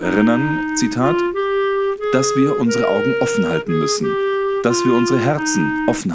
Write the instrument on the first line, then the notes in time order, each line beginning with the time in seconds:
clarinet
0.00 D#4
1.00 F4
1.33 G4
1.97 G#4
2.65 A#4
3.66 G#4
4.00 G4
4.65 F4
5.33 D#4